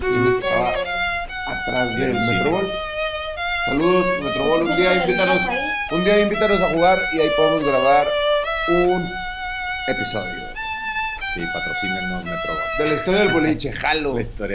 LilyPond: \new Staff \with { instrumentName = "violin" } { \time 4/4 \tempo 4 = 142 fis'4 cis''8 dis''16 cis''16 f''4 fis''4~ | fis''4 f''4 dis''2 | f''4 cis''4 dis''4 f''4 | g''4 gis''4 dis''4 e''4 |
fis''4 d''4 cis''4 d''4 | e''4 fis''2.~ | fis''4 a''4. g''8 fis''4~ | fis''4 e''2 fis''4 | }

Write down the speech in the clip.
cine que estaba atrás del. Metrobol. Saludos, Metrobol. Un día invítanos. Un día invítanos a jugar y ahí podemos grabar un episodio Sí, patrocínenos Metrobol. de la historia del boliche. Jalo. La historia